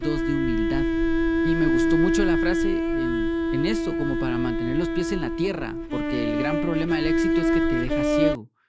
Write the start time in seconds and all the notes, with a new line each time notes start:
0.01 E4
5.89 D4
6.88 E4
7.89 D4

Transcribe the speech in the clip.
dos de humildad. Y me gustó mucho la frase en, en esto, como para mantener los pies en la tierra, porque el gran problema del éxito es que te deja ciego.